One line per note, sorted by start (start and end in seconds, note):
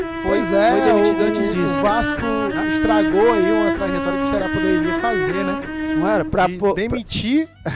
0.00 1.55 E4
1.55 1.86 C#4
1.88 2.19 D4
2.20 2.50 C#4
2.50 3.12 D#4
3.13 3.76 E4
3.77 4.39 C#4
4.41 4.84 D#4
4.84 4.99 E4
4.99 5.30 F#4
5.30 5.62 C#4
5.65 6.27 D#4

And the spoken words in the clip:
foi, pois é, foi demitido o, antes disso. O Vasco né? estragou aí uma trajetória que o Ceará poderia fazer, né? Não era? Pra de demitir